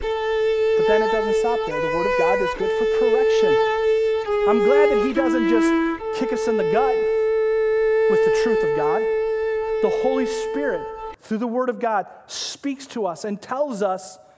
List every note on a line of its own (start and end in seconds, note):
0.02 1.69 A4
1.69 2.55 B4
2.58 4.25 A4
4.25 5.10 G#4
5.14 5.98 E4
5.98 11.13 A4